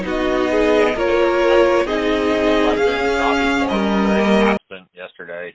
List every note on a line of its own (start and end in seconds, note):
0.00 0.94 B3
0.00 0.91 D#4
0.00 0.51 F#4
0.08 0.98 D#5
0.51 0.95 G#4
0.95 1.84 A#3
0.95 1.87 F4
0.95 1.85 A#4
0.95 1.87 C#5
1.84 2.75 C4
1.84 2.77 D#4
1.84 3.67 G#4
1.84 2.76 D#5
2.76 3.68 C#4
2.76 4.14 C#4
2.76 3.67 F5
3.67 4.57 G3
3.67 4.57 A#4
3.67 4.57 D#5
4.17 4.57 A#3